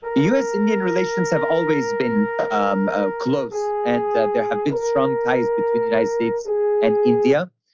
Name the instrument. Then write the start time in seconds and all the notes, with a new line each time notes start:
horn
0.02 A#4
3.51 G#4
4.71 A#4
6.45 G#4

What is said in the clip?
U.S. Indian relations have always been um, uh, close, and uh, there have been strong ties between the United States and India.